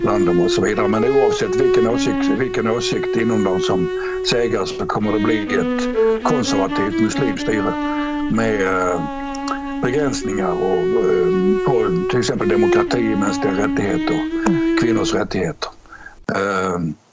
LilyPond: \new Staff \with { instrumentName = "viola" } { \time 4/4 \tempo 4 = 126 f'4. fis'8 gis'4 fis'4 | cis'4 fis'2.~ | fis'2~ fis'8 dis'4 b8~ | b8 a8 b8 cis'8 d'8 e'8 cis'8 d'8~ |
d'4. cis'2~ cis'8~ | cis'4. fis'2~ fis'8~ | fis'2 f'4 cis'4~ | cis'4 dis'4 e'2 | }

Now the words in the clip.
bland dem och så vidare. Men oavsett vilken åsikt, vilken åsikt inom dem som segrar så kommer det bli ett konservativt muslimskt styre med eh, begränsningar och, eh, på till exempel demokrati, mänskliga rättigheter, mm. kvinnors rättigheter. Eh,